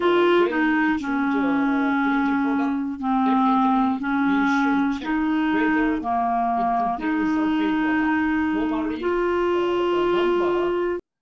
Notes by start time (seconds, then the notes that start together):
0.00 F4
0.49 D#4
1.00 C#4
3.00 C4
3.99 C#4
5.02 D#4
6.01 A#3
6.98 D#4
9.00 F4